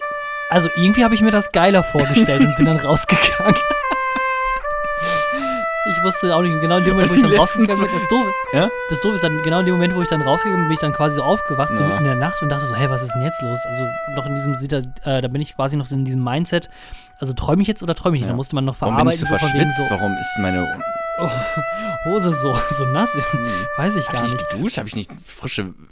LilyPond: \new Staff \with { instrumentName = "trumpet" } { \time 4/4 \tempo 4 = 78 d''2 e''2 | d''4 c''4 d''4 e''4 | d''2 c''4 b'4~ | b'4 a'4 d''2~ |
d''4 e''2 fis''4~ | fis''1~ | fis''4 g''4 fis''4 e''4~ | e''4 d''2. | }